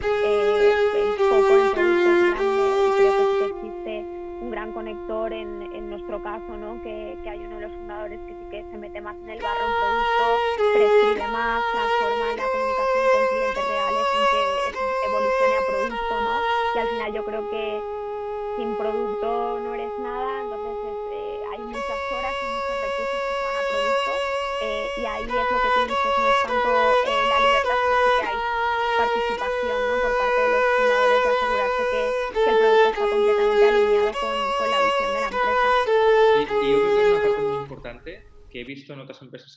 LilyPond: \new Staff \with { instrumentName = "violin" } { \time 4/4 \tempo 4 = 51 gis'4 g'8 f'8 g'4 f'4~ | f'1 | ais'4 gis'8 ais'4 c''4 cis''8~ | cis''8 c''4 ais'4 gis'4.~ |
gis'2~ gis'8 cis''4.~ | cis''4. b'8 cis''8 b'8 cis''8 b'8 | ais'4 b'2~ b'8 a'8 | gis'4 cis''4 b'8 a'8 gis'4 | }